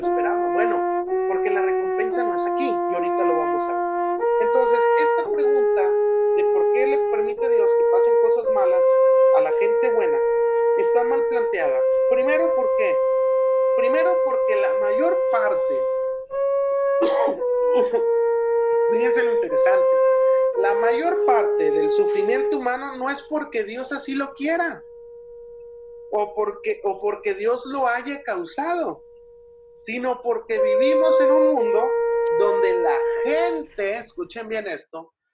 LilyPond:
\new Staff \with { instrumentName = "horn" } { \time 4/4 \tempo 4 = 57 f'4 fis'4 f'2 | ais'4 gis'2 ais'4 | c''4 ais'2 c''4~ | c''2.~ c''8 cis''8~ |
cis''8 b'8 ais'4. c''4 ais'8 | gis'4. ais'2~ ais'8~ | ais'1~ | ais'4 c''4 ais'2 | }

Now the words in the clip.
esperaba. Bueno, porque la recompensa no es aquí y ahorita lo vamos a ver. Entonces, esta pregunta de por qué le permite Dios que pasen cosas malas a la gente buena está mal planteada. Primero, ¿por qué? Primero, porque la mayor parte, fíjense lo interesante, la mayor parte del sufrimiento humano no es porque Dios así lo quiera o porque, o porque Dios lo haya causado, sino porque vivimos en un mundo donde la gente, escuchen bien esto,